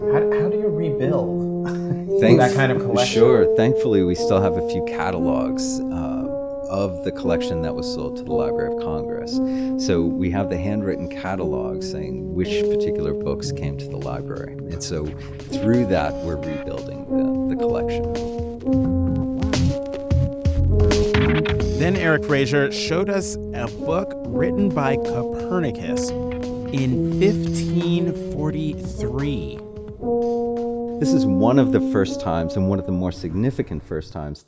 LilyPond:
\new Staff \with { instrumentName = "tuba" } { \time 4/4 \tempo 4 = 58 gis4 f4 g4 a4 | ais4 c'4 cis'4 b4 | ais4 c'4 cis'4 fis4 | gis4 cis2 cis'4~ |
cis'8 c'8 ais4 c'4 cis'4 | gis2. cis'8 b8 | ais4 b4 e4 fis4 | gis4 ais4 c'4 cis'4 | }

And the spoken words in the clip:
How, how do you rebuild? Thank- that kind of collection? Sure. Thankfully, we still have a few catalogs uh, of the collection that was sold to the Library of Congress. So we have the handwritten catalog saying which particular books came to the library. And so through that, we're rebuilding the, the collection. Then Eric Frazier showed us a book written by Copernicus in 1543. this is one of the first times and one of the more significant first times